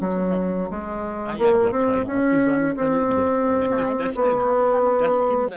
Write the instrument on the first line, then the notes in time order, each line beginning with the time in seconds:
bassoon
0.00 F#3
0.70 G#3
1.38 A#3
1.71 C4
2.06 C#4
2.76 C4
4.14 B3